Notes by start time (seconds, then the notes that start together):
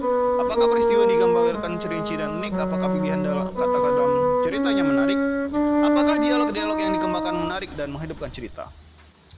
0.00 B3
0.54 A#3
1.52 G#3
2.50 F#3
3.54 B3
4.49 C#4
5.51 D4
6.55 D#4